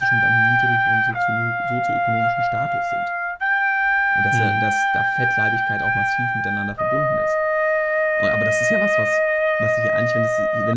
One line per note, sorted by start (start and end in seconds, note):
0.00 1.13 G5
1.14 3.39 F5
3.39 6.77 G5
6.77 10.73 D#5